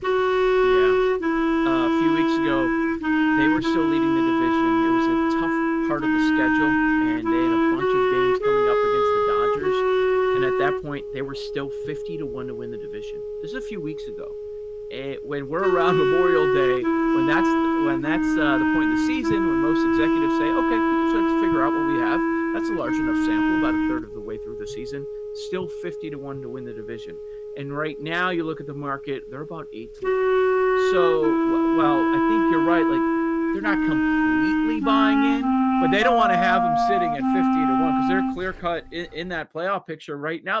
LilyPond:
\new Staff \with { instrumentName = "clarinet" } { \time 4/4 \tempo 4 = 50 fis'4 e'4. dis'8 e'4~ | e'4 dis'4 e'8 fis'8 gis'4 | fis'4 gis'2.~ | gis'4 fis'4 e'4 dis'4 |
e'2. dis'4 | gis'1~ | gis'4 fis'4 e'2 | dis'4 cis'8 c'8 ais4 c'4 | }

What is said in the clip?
Yeah. Uh, a few weeks ago, they were still leading the division. It was a tough part of the schedule, and they had a bunch of games coming up against the Dodgers. And at that point, they were still 50 to 1 to win the division. This is a few weeks ago. And when we're around Memorial Day, when that's when that's uh, the point in the season, when most executives say, "Okay, we can start to figure out what we have," that's a large enough sample, about a third of the way through the season. Still fifty to one to win the division, and right now you look at the market; they're about eight to one. So, well, I think you're right. Like they're not completely buying in, but they don't want to have them sitting at 50 to 1 because they're clear cut in, in, that playoff picture right now.